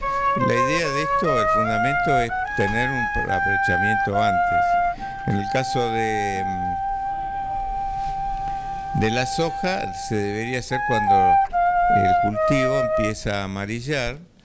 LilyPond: \new Staff \with { instrumentName = "flute" } { \time 4/4 \tempo 4 = 146 cis''4 c''4 cis''4 dis''4 | f''4. fis''8 gis''2 | g''2 f''2 | g''1~ |
g''1~ | g''1~ | g''2 gis''4 g''4 | f''2 dis''2 | }